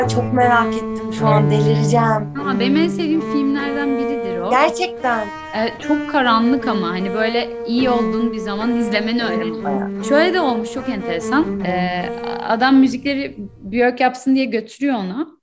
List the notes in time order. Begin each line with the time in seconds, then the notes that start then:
0.02 A2
0.41 A3
1.18 D3
2.41 G3
3.18 A3
3.60 A#3
4.99 D#4
5.81 D4
6.22 C4
6.41 A#3
6.61 A3
6.99 A#3
7.81 A3
8.63 A#3
9.22 A3
9.60 G3
10.01 A3
10.36 A#3
10.80 C4
10.99 A#3
11.20 A3
11.41 G3
11.60 F3
12.00 A#3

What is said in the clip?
Ya çok merak ettim şu an delireceğim. Ama benim en sevdiğim filmlerden biridir o. Gerçekten. Evet, çok karanlık ama hani böyle iyi olduğun bir zaman izlemeni öneririm. Severim bayağı. Şöyle de olmuş çok enteresan. Ee, adam müzikleri Björk yapsın diye götürüyor onu.